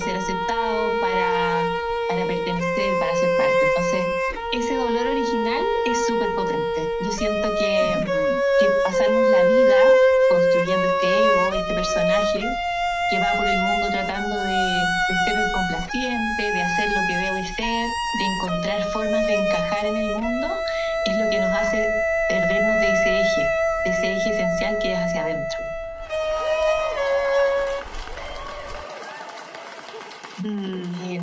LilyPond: \new Staff \with { instrumentName = "violin" } { \time 4/4 \tempo 4 = 69 ais'2. c''4~ | c''4 ais'2.~ | ais'16 dis''4 cis''4 c''4.~ c''16~ | c''16 cis''4 dis''4 f''4.~ f''16~ |
f''16 fis''2 gis''4.~ gis''16~ | gis''16 ais''4 dis''2 e''8.~ | e''1~ | e''2 dis''4 cis''4 | }